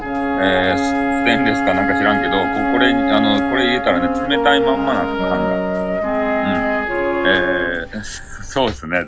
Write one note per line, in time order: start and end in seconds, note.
0.00 2.59 C#3
0.00 6.02 C#4
0.00 4.29 G#4
0.00 5.15 F5
2.59 3.86 C#4
3.86 4.29 C4
4.30 4.73 A#3
4.30 6.01 A#4
4.74 5.17 G#3
5.16 6.00 F#3
5.16 6.86 D#5
6.00 6.86 G#3
6.00 6.87 C4
6.00 7.74 G#4
6.86 7.77 C#3
6.86 7.72 F4
6.86 7.72 C#5